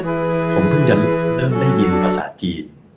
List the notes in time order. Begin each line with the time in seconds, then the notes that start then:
0.00 E3 E4 G#4 B4
1.47 F#3 C#4 F#4 A4
1.87 D4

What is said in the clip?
ผมเพิ่งจะเริ่มได้ยินภาษาจีน